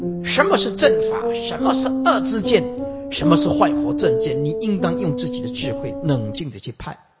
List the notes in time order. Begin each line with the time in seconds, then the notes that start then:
0.00 F3
0.39 G3
0.81 A3
1.20 A#3
1.58 C4
2.42 B3
2.77 C#4
3.21 D4
3.99 A3
4.78 B3
5.61 C#4